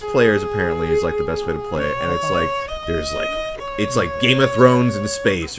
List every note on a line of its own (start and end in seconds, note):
0.00 1.78 G#4
1.78 2.67 C#5
2.67 3.57 D#5
3.59 5.37 C#5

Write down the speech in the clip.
players apparently is like the best way to play it, and it's like there's like it's like Game of Thrones in space